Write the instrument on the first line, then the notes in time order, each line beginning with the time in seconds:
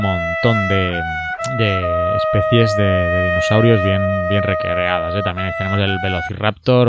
trumpet
0.00 E5
0.92 F#5
1.38 E5
1.80 D#5
5.35 E5
5.85 F#5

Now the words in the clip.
montón de, de especies de, dinosaurios bien, bien recreadas. ¿eh? También tenemos el Velociraptor,